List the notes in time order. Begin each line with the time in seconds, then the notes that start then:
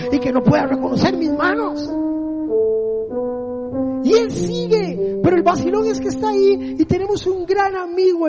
0.00 B3
0.62 C4
1.25 D4
1.87 D#4
2.47 A3
3.10 B3
3.72 C4
4.35 F3
4.95 G3
5.53 C4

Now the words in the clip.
y que no pueda reconocer mis manos? Y él sigue, pero el vacilón es que está ahí y tenemos un gran amigo,